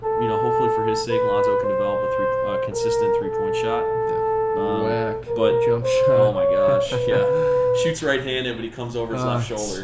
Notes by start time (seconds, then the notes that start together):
0.01 A4
1.08 B4
1.62 C5
2.72 A#4
3.22 A4
5.27 A#4
5.82 C5
6.32 C#5
6.89 B4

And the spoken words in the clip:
you know, hopefully for his sake, Lonzo can develop a three uh, consistent three point shot. Um, Whack, but- jump shot. Oh my gosh, yeah, shoots right handed, but he comes over his Ah, left shoulder.